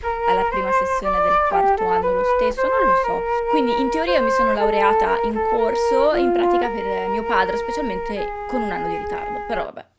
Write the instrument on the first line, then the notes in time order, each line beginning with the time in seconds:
flute
0.02 A#4
0.51 C5
1.03 D5
1.51 G4
1.77 A4
2.02 B4
2.56 C5
3.03 A#4
4.06 C5
4.59 A4
5.06 A#4
5.34 A4
5.58 A#4
6.11 F4
6.61 A#4
8.15 G#4